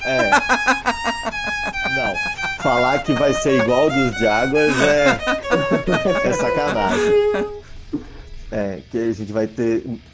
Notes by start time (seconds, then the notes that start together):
0.00 G5
0.39 G#5
0.86 A#5
1.31 G#5
1.72 G5
2.13 G#5
2.37 G5
2.61 F5
3.05 D#5
3.48 C#5
3.67 D#5
3.89 F5
4.12 F#5
4.54 G#5
4.76 F#5
4.96 F5
5.19 D#5
5.42 C#5
5.87 D#5
6.07 C#5
6.29 B4
6.73 A#4
6.94 G#4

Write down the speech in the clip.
É. Não. Falar que vai ser igual dos Jaguars é, é sacanagem. É, que a gente vai ter.